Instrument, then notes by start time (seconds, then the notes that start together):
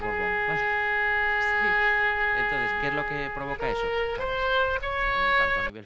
oboe
0.00 G#4
3.59 A#4
4.18 C5
4.81 C#5